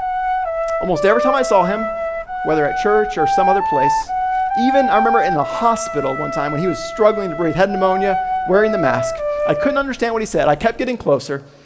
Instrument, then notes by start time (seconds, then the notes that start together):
flute
0.00 F#5
0.45 E5
0.93 D5
1.35 E5
2.25 F#5
3.16 G5
3.58 A5
4.06 F#5
4.49 G5
5.38 E5
7.66 F#5
8.50 E5
9.17 D5